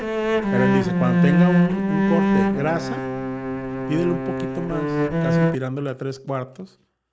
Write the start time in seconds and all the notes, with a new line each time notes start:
0.00 A3
0.42 G3
0.84 F3
1.72 G3
2.54 C3
4.69 D3
5.10 E3